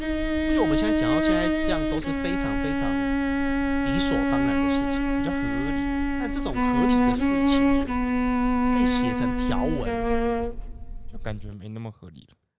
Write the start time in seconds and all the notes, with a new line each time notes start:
0.00 D#4
2.03 C#4
6.53 B3
7.19 C#4
7.86 B3
9.84 A#3